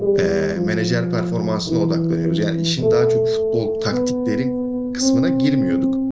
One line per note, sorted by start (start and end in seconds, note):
0.00 0.55 G3
0.55 1.66 F3
1.67 2.78 E3
2.81 3.90 A3
3.90 5.00 B3
5.00 6.11 C4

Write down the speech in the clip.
e, menajer performansına odaklanıyoruz. Yani işin daha çok futbol, taktiklerin kısmına girmiyorduk.